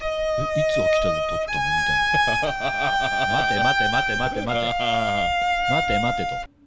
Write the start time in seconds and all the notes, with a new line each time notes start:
0.00 D#5
1.47 G#5
2.46 G5
4.48 F5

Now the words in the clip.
えいつ秋田で撮ったの？みたいな。待て待て待て待て待て。あ待て 待てと。